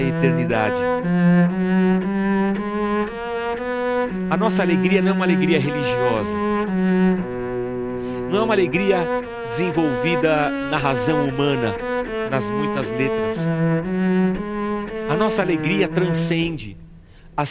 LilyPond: \new Staff \with { instrumentName = "cello" } { \time 4/4 \tempo 4 = 117 e4 b4 f4 fis4 | g4 gis4 ais4 b4 | fis2. b4 | gis4 fis4 b,2~ |
b,4 b4 ais4 b4 | cis'4 b4 ais4 b8 a8 | gis4 a4 e4 fis4 | gis4 a4 dis4 e4 | }